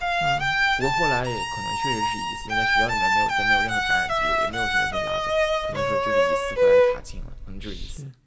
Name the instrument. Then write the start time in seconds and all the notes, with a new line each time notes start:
violin
0.00 F5
0.39 G5
0.80 A5
1.24 A#5
2.49 G5
2.88 A5
3.29 G5
3.68 F#5
4.09 E5
4.53 F#5
4.92 D#5
5.75 C#5
6.55 B4